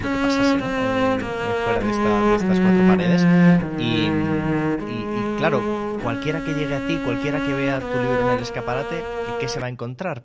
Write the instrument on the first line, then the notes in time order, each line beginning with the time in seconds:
cello
0.02 C#4
0.59 C4
1.21 A#3
1.82 G#3
2.39 F#3
2.99 F3
3.61 D#3
4.78 G#3
6.03 C#4
7.81 B3
8.39 A#3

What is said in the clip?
lo que pasase, ¿no? Eh, eh, fuera de, esta, de estas cuatro paredes. Y, y, y, claro, cualquiera que llegue a ti, cualquiera que vea tu libro en el escaparate, ¿qué se va a encontrar?